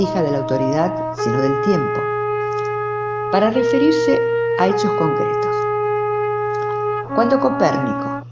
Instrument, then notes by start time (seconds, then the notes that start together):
trombone
0.00 D#4
1.17 G#4
3.53 A#4
4.69 G#4
7.07 C#4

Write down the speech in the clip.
hija de la autoridad, sino del tiempo para referirse a hechos concretos. Cuando Copérnico,